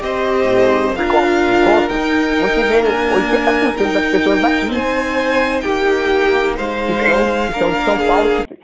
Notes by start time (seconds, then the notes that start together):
0.00 C4 G4 C5 D#5
0.95 D4 F4 A#4 F5
1.88 D#4 G5
2.81 A#3 D4 G#5
3.77 D#4 G5
4.67 C4 G#5
4.74 C5
5.60 A#3 G4 G5
6.56 G#3 C5 F5
7.51 A#3 D4 A#4
7.98 G#4